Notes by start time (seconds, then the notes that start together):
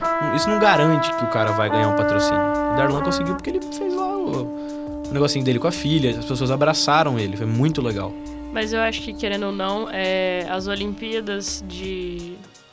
0.00 E4
1.67 D4
2.98 C#4
3.40 D4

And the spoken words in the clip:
Não- Isso não garante que o cara vai ganhar um patrocínio. O Darlan conseguiu porque ele fez lá o, o negocinho dele com a filha, as pessoas abraçaram ele, foi muito legal. Mas eu acho que, querendo ou não, é, as Olimpíadas de